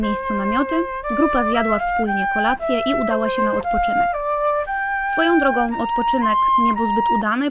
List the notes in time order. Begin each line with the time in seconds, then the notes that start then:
0.01 C5
1.03 D5
1.53 E5
1.79 F5
2.06 G5
2.59 E5
3.10 C5
3.63 F5
4.13 D5
4.66 G5
5.70 A#5
6.21 C6
6.75 A#5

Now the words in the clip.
miejscu namioty, grupa zjadła wspólnie kolację i udała się na odpoczynek. Swoją drogą odpoczynek nie był zbyt udany,